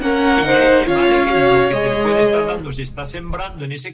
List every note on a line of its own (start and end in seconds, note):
0.00 0.86 A#3
0.00 0.42 C#4
0.00 0.45 A#4
0.00 0.86 F#5
0.42 0.85 D#4
0.42 0.86 C5
0.85 1.72 C#4
0.85 1.28 F4
0.85 2.58 C#5
0.85 1.72 F5
1.28 1.71 F#4
1.72 2.57 G#3
1.72 2.59 G#4
1.72 2.58 D#5